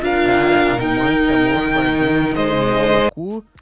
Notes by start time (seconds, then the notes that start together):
0.00 D4 F4 A#4 F5
0.77 D#4 G5
1.57 D#3
2.34 G#3 C5 D#5